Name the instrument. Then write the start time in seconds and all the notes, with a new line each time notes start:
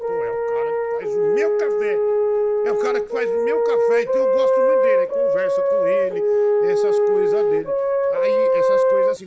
horn
0.00 A#4
1.02 G#4
3.09 A#4
4.05 C5
5.08 C#5
6.10 G#4
7.65 C#5
8.14 C5